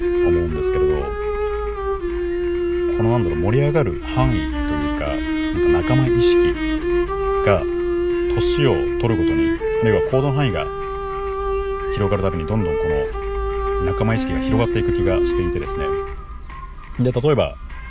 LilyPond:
\new Staff \with { instrumentName = "viola" } { \time 4/4 \tempo 4 = 119 f'4 fis'4 gis'4. g'8 | f'1 | dis'4 d'4 dis'4 f'8 dis'8 | f'4 dis'8 f'8 g'4 f'4~ |
f'2 e'4 a'4 | g'1~ | g'4 a'4 g'2 | c'4 f'2 g'4 | }